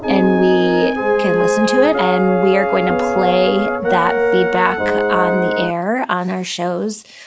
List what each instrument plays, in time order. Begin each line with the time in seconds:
0.00 tuba C4, trombone D#4, horn G#4, trumpet G#5
0.51 horn A#4
0.96 tuba G#3, trombone G#4, horn C5
1.91 tuba C#4, horn C#5, trumpet F5
2.88 tuba B3
3.82 tuba A#3, trombone A#4, trumpet F#5
4.77 tuba G#3, trombone D#4, horn C5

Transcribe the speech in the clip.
And we can listen to it. And we are going to play that feedback on the air on our shows